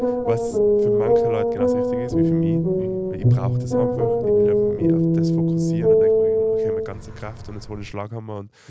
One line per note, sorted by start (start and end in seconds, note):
0.00 0.25 B3
0.25 0.51 A#3
0.52 1.05 G#3
1.06 1.58 A#3
1.58 2.11 B3
2.11 2.64 E3
2.64 3.17 F#3
3.23 3.70 B2
3.70 3.97 B3
3.98 4.22 A#3
4.22 4.75 G#3
4.80 5.81 E3
5.81 6.87 A3